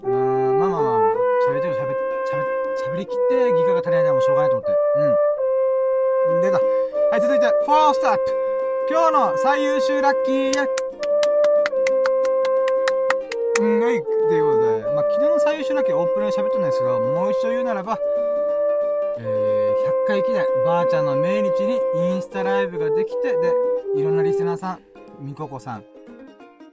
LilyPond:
\new Staff \with { instrumentName = "horn" } { \time 4/4 \tempo 4 = 78 g'4 a'8 b'8 c''2 | b'4 c''4 d''4 c''4~ | c''4 d''4 c''2~ | c''2~ c''16 d''4 c''8.~ |
c''4~ c''16 ais'4 a'4 d''8.~ | d''16 c''2. d''8.~ | d''4 c''2.~ | c''4 b'8 a'8 b'4 g'4 | }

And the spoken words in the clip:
うーん、まあまあまあまあ、喋ってる喋、喋、喋りきってギガが足りないならもうしょうがないと思って。うん。出た。はい、続いて、フォーステップ。今日の最優秀ラッキーやうん、はい。ということで、まあ、昨日の最優秀ラッキーオープニング喋ったんですけど、もう一度言うならば、えー、100回記念、ばあちゃんの命日にインスタライブができて、で、いろんなリスナーさん、みここさん、ん？